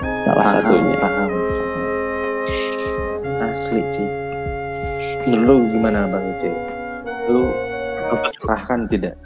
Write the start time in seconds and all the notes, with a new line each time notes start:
0.00 C4 D#4 G#4 G#5
0.63 C#4 F5
1.28 G#3 C4 D#5
3.20 C#3 C#4 F5
5.80 C#4
6.39 B3
7.04 A#3 A#4 F#5
7.37 C5
7.70 C#5
8.00 D#4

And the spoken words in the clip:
Salah paham, satunya. paham paham. Asli sih lu gimana bang Ece? Lu tercerahkan tidak?